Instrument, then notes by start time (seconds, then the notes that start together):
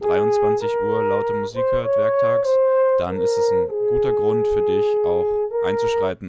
horn
0.01 G#4
0.60 A#4
1.54 C5
1.82 C#5
2.44 C5
3.08 A#4
3.68 G#4
5.50 A#4